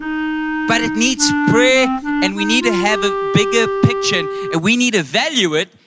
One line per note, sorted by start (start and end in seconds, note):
0.00 1.14 D#4
1.16 1.71 D4
1.71 2.00 C4
2.01 2.30 D4
2.34 2.60 D#4
2.60 2.87 F4
2.87 4.60 G4